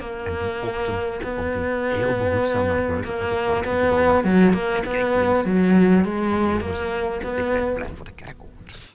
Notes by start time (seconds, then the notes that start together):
0.00 A#3
1.23 B3
3.04 A#3
3.64 B3
4.24 F#3
4.53 A#3
4.85 B3
5.45 F#3
6.04 G#3
6.60 A#3
7.23 B3